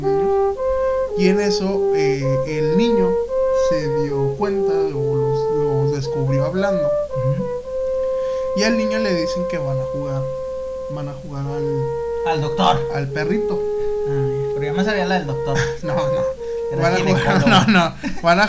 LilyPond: \new Staff \with { instrumentName = "horn" } { \time 4/4 \tempo 4 = 110 g'4 c''4 gis'4 g'4 | c''8 ais'4. c''4 ais'8 gis'8 | g'4 a'2 ais'8 c''8 | d''4 c''8 b'8 c''2~ |
c''1~ | c''4 ais'2. | gis'1 | ais'4 c''4 ais'2 | }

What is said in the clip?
niños. Y en eso eh, el niño se dio cuenta o los, los descubrió hablando. Y al niño le dicen que van a jugar. Van a jugar al, Al doctor. al perrito. Ah, pero yo me sabía la del doctor. No, no. Era Van a jugar, ginecólogo. no, no. Van a